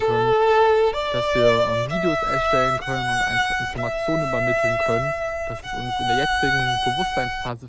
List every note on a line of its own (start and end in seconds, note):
0.00 0.93 A4
0.93 1.87 D5
1.90 2.80 E5
2.80 3.74 F#5
3.77 5.62 E5
5.62 7.49 F#5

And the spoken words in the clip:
können, dass wir ähm, Videos erstellen können und Informationen übermitteln können dass es uns in der jetzigen Bewusstseinsphase